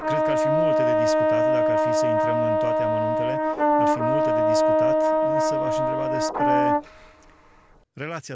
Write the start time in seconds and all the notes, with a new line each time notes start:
0.00 D#4
3.57 D4
3.98 D#4
6.37 D4